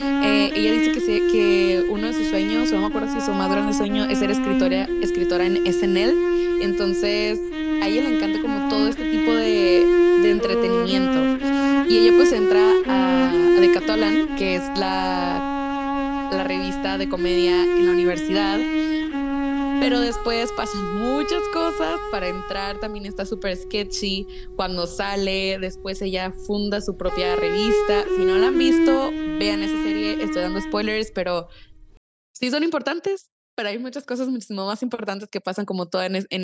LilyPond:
\new Staff \with { instrumentName = "viola" } { \time 4/4 \tempo 4 = 62 cis'8 dis'8 f'4 dis'4 cis'4 | c'4 f'2~ f'8. dis'16~ | dis'8. cis'8 dis'8 f'4 ais8 c'8 cis'16~ | cis'16 f'8 fis'8 c'8 f'8 dis'8 cis'4~ cis'16~ |
cis'4.~ cis'16 f'4 dis'4 cis'16~ | cis'8. gis'2. fis'16~ | fis'1 | gis'4 fis'8 e'8 dis'2 | }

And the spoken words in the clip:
Eh, ella dice que, que uno de sus sueños, o no me acuerdo si su más grande sueño es ser escritora, escritora en SNL. Entonces, a ella le encanta como todo este tipo de, de entretenimiento. Y ella pues entra a, a The Catalan, que es la, la revista de comedia en la universidad, pero después pasan muchas cosas para entrar, también está súper sketchy cuando sale, después ella funda su propia revista, si no la han visto, vean esa serie, estoy dando spoilers, pero sí son importantes, pero hay muchas cosas muchísimo más importantes que pasan como toda en,